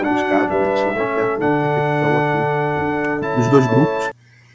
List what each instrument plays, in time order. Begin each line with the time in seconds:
0.00 tuba D4, trombone D4, horn F#4, trumpet F#5
0.49 tuba G3, horn B4, trumpet E5
0.94 tuba A3, trombone C#4, horn A4
1.39 tuba D3, trombone D4, trumpet F#5
2.78 tuba D4
3.21 tuba C#4, trombone E4, trumpet A5
3.65 tuba A3, horn C#5